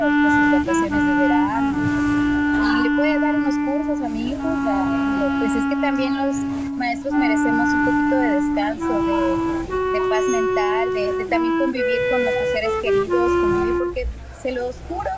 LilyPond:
\new Staff \with { instrumentName = "clarinet" } { \time 4/4 \tempo 4 = 138 d'4. e'8 d'4. cis'8 | d'1~ | d'2 cis'2~ | cis'1~ |
cis'16 d'2.~ d'8.~ | d'16 e'2 fis'4.~ fis'16~ | fis'2 e'4 b'4~ | b'4 a'8 g'8 f'2 | }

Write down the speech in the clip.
ahorita sus vacaciones de verano, y le puede dar unos cursos a mi hijo, digo, pues es que también los maestros merecemos un poquito de descanso, de, de paz mental, de, de también convivir con nuestros seres queridos, convivir, porque se los juro